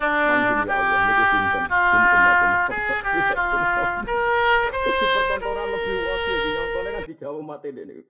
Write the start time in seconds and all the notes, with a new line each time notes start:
0.00 D4
0.67 G4
1.69 F4
2.70 G#4
3.03 G4
3.35 F4
4.06 A#4
4.72 C5
5.41 A#4